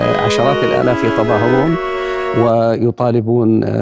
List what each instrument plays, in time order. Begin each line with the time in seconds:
0.00 cello G#3, clarinet G#4 D#5, viola B4
0.41 clarinet F#4, viola A#4
0.79 cello C#4, clarinet E4 E5, viola G#4
1.24 cello B3, clarinet D#4
1.66 cello A#3, clarinet F#4, viola C#5